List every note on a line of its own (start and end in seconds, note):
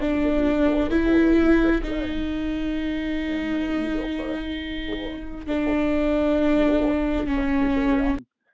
0.00 0.90 D4
0.90 1.81 E4
1.83 5.46 D#4
5.46 7.26 D4
7.26 8.17 C#4